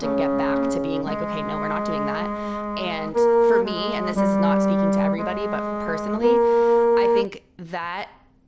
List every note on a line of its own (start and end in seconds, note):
0.00 1.03 C#3
1.05 3.12 G#3
3.13 3.63 A#3
3.63 4.14 G#3
4.14 5.16 G3
5.16 6.20 G#3
6.21 7.24 A#3